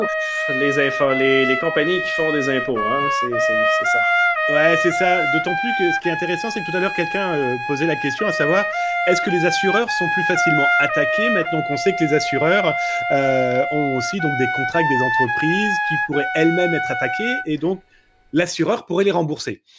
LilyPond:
\new Staff \with { instrumentName = "trumpet" } { \time 4/4 \tempo 4 = 110 dis''2 e''4 dis''4~ | dis''4 cis''4 dis''4 f''4 | dis''4 f''4 g''4 gis''4~ | gis''2. dis''4 |
f''4 g''4 gis''4 f''4 | dis''4 f''2.~ | f''2 fis''4 a''4 | gis''4. fis''2~ fis''8 | }